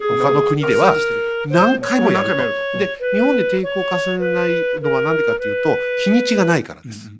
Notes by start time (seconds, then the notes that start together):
0.00 G#4
0.59 A#4
1.50 C5
1.81 C#5
2.99 B4
3.62 C#5
4.19 B4
4.81 A#4
5.39 B4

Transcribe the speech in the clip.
他の国では何回もやると。で、日本でテイクを重ねないのはなんでかっていうと、日にちがないからです。